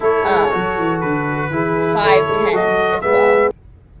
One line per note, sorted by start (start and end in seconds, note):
0.00 0.23 A3
0.00 0.49 E4
0.00 1.50 A4
0.00 1.00 C#5
0.23 0.48 G#3
0.50 0.78 F#3
0.50 1.51 F#4
0.78 1.02 E3
1.00 1.50 D3
1.00 2.01 B4
1.50 2.00 E3
1.50 2.52 E4
1.50 2.02 G#4
2.02 2.28 A3
2.02 3.02 A4
2.02 2.54 C#5
2.29 2.52 G#3
2.52 3.03 F#3
2.52 3.01 F#4
2.52 3.01 D#5
3.01 3.51 G#3
3.01 3.51 B3
3.01 3.51 G#4
3.01 3.51 E5